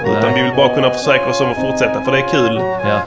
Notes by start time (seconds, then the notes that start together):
0.00 A#3 F#4 C#5 A#5
0.53 B3 D#5 G#5
1.02 C#4 F4 C#5
1.54 C4 D#4 D#5
2.04 C#4 F4 C#5
2.55 F#3 F#4 A#5
2.78 F4 G#5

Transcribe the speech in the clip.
Utan vi vill bara kunna försäkra oss om att fortsätta. För det är kul. Ja.